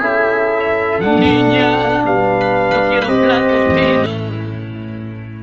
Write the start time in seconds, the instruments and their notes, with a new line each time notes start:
0.00 tuba C#4, trombone E4, horn A4, trumpet E5
1.00 trombone D4, tuba D4, trumpet F#5
2.05 tuba G3, horn B4, trumpet F5
3.06 tuba C4, trombone G4, horn C5, trumpet D#5